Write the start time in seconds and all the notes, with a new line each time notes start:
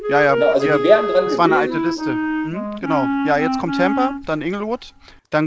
0.00 G#4
0.28 A#4
0.57 G#4
1.40 F#4
1.68 E4
1.96 D#4
2.50 G#3
2.81 C#4
3.34 C4
3.64 C#4